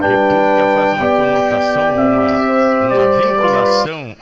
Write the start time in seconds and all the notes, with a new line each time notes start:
0.00 G3 D4 B4 G5
0.97 B3 G4 D5
1.95 C4 E5
2.46 C5
2.89 G3 D5
3.37 F4 B4